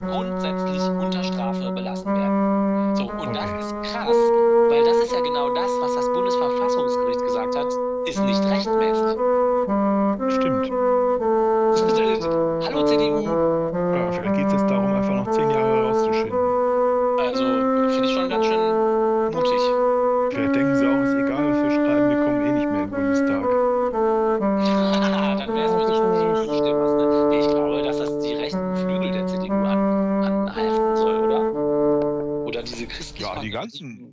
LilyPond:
\new Staff \with { instrumentName = "bassoon" } { \time 4/4 \tempo 4 = 59 fis2 g4 gis4 | ais4 b2. | g8 a8 b8 g8 c'8 b8 a4 | e8 d8 e8 f8 g4 a4 |
b4 c'4 a4 b4 | cis'4 d'4. cis'8 b8 a8 | g4 a4 d2 | fis4 g4 a4 d4 | }